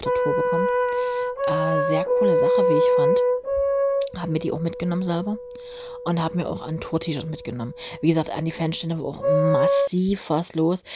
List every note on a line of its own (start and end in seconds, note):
0.03 1.36 B4
1.36 2.04 C#5
2.06 3.43 B4
3.44 4.09 C#5
4.09 9.20 B4
9.20 9.87 C#5